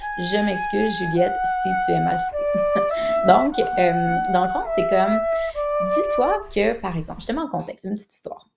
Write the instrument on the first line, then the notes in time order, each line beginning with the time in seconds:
flute
0.00 G#5
1.15 F#5
2.32 D5
2.90 E5
3.51 F#5
4.65 E5
5.53 D5